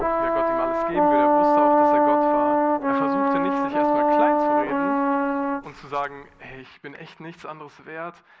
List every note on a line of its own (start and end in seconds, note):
0.00 0.94 E4
0.94 2.80 D4
2.80 3.71 C#4
3.71 4.65 D4
4.69 5.62 C#4